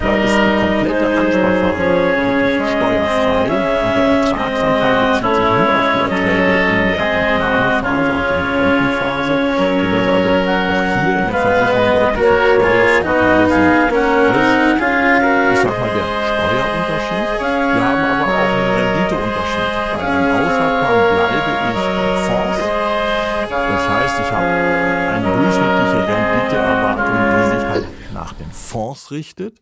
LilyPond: <<
  \new Staff \with { instrumentName = "clarinet" } { \time 4/4 \tempo 4 = 69 dis''4 c''4 cis''4 dis''4 | e''4 dis''4 cis''4 dis''4~ | dis''4 cis''2. | fis''4 f''8 dis''8 cis''4 dis''8 f''8 |
fis''4 f''4 dis''2 | f''8 fis''8 dis''2 f''4~ | f''4 dis''2 f''4~ | f''4 dis''2 cis''4 | }
  \new Staff \with { instrumentName = "oboe" } { \time 4/4 ais'4 gis'2.~ | gis'4. fis'8 e'4 a'4 | gis'8 fis'8 f'2 ais'4~ | ais'4 b'4 ais'8 gis'8 fis'8 gis'8 |
ais'4 gis'8 ais'8 c''2 | cis''2 c''4 cis''4~ | cis''2 c''4 cis''4 | gis'4 ais'4 gis'8 fis'8 f'4 | }
  \new Staff \with { instrumentName = "cello" } { \time 4/4 dis'2 cis'4. c'8 | cis'4 c'4 cis'2 | c'4 cis'2.~ | cis'4 b4 fis'8 f'8 dis'4 |
cis'8 dis'8 f'8 fis'8 gis'2~ | gis'4 ais'4 gis'2 | ais'2 gis'2 | cis'2 c'4 gis4 | }
  \new Staff \with { instrumentName = "bassoon" } { \time 4/4 g4 gis8 fis8 f8 cis8 gis4 | cis4 gis4 a8 gis8 fis4 | gis4 cis2 fis4~ | fis4 gis4 ais4 b4 |
ais8 c'8 cis'4 gis2 | cis'4 fis4 gis4 cis'8 c'8 | ais8 gis8 fis4 gis4 cis4 | f4 fis4 gis4 cis4 | }
>>